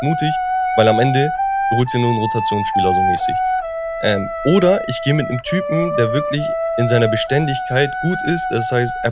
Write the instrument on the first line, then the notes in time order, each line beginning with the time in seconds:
flute
0.00 F#5
1.36 G5
1.85 A5
2.72 G5
3.18 F#5
3.61 E5
5.44 D5
6.36 E5
7.26 F#5